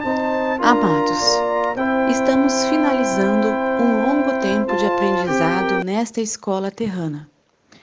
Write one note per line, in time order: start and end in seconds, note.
0.00 0.61 C4
0.00 0.58 D#4
0.00 0.58 C5
0.00 0.58 A5
0.58 1.19 D4
0.58 1.74 F4
0.58 1.17 A#4
0.58 1.76 A#5
1.18 1.75 A#3
1.18 1.75 D5
1.75 4.66 C4
1.75 4.67 E4
1.75 5.54 C5
1.75 4.67 G5
4.67 5.26 F4
4.67 5.27 F4
4.67 5.25 A5
5.26 5.82 C4
5.26 5.82 G4
5.26 5.82 G5
5.56 5.82 A#4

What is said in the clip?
Amados, estamos finalizando um longo tempo de aprendizado nesta escola terrana.